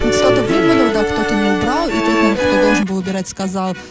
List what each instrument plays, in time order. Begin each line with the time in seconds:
0.00 cello D4, viola F#4, violin A4 D5
0.45 cello C#4, viola E4, violin E5
0.92 viola D4, cello D4, violin F#5
1.88 cello A3, viola E4, violin C#5 A5
2.35 cello B3, viola D4, violin B4 G#5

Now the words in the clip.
Ну, кто-то вывалил, да, кто-то не убрал, и тот, наверное, кто должен был убирать, сказал,